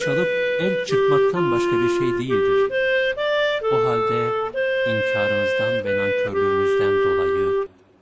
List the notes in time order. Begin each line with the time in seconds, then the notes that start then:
0.00 B4
0.88 G4
1.33 F4
2.27 G4
2.69 C5
3.16 D5
3.61 A4
4.53 C5
5.84 B4
6.32 G4